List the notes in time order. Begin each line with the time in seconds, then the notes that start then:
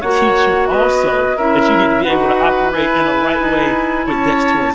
0.00 A#3 F#4 C#5 F#5
0.69 B3 B4 D#5
1.36 C#4 E4 A#4 E5
2.03 D#4 F#4 B4 F#5
2.72 E4 G#5
3.39 D#4
4.06 C#4 C#5 A5